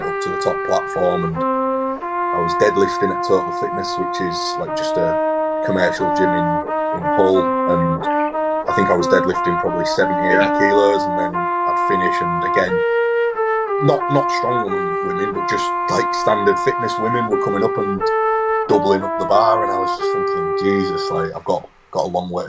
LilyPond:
\new Staff \with { instrumentName = "trombone" } { \time 4/4 \tempo 4 = 90 g'2 c'4 f'4~ | f'2. dis'4~ | dis'4 d'4 dis'8 d'8 c'4 | d'8 dis'8 f'8 c'8 f'8 dis'8 d'4~ |
d'4 f'2 ais'4 | a'8 g'8 f'4 g'4 f'4~ | f'2 g'4 a'4 | d'8 e'8 f'4 g'2 | }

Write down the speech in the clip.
it up to the top platform, and I was deadlifting at Total Fitness, which is like just a commercial gym in in Hull, and I think I was deadlifting probably 70, 80 Yeah. kilos, and then I'd finish, and again, not not strong women, women, but just like standard fitness women were coming up and doubling up the bar, and I was just thinking, Jesus, like I've got got a long way